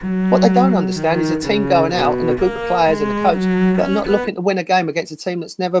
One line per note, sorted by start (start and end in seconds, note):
0.02 0.95 F#3
0.95 1.42 D#3
1.43 1.90 C#3
1.91 2.37 B2
2.37 2.85 A#3
2.87 3.32 G#3
3.32 3.80 F#3
3.80 4.04 C#4
4.07 4.28 B3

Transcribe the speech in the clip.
What they don't understand is a team going out and a group of players and a coach that are not looking to win a game against a team that's never